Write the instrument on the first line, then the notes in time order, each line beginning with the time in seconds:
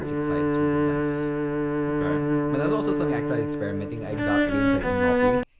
cello
0.00 D3
4.18 D4
4.49 C#4
4.83 B3